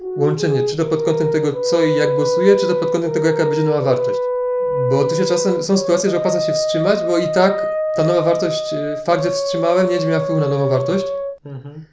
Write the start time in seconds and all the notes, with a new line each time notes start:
0.00 F#4
0.36 G#4
0.78 A#4
1.52 B4
3.03 A#4
3.79 B4
5.69 C#5
6.05 D#5
9.09 C#5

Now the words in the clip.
łączenie, czy to pod kątem tego, co i jak głosuje, czy to pod kątem tego, jaka będzie nowa wartość. Bo tu się czasem są sytuacje, że opłaca się wstrzymać, bo i tak ta nowa wartość, yy, fakt, że wstrzymałem, nie będzie miała wpływu na nową wartość, Mhm.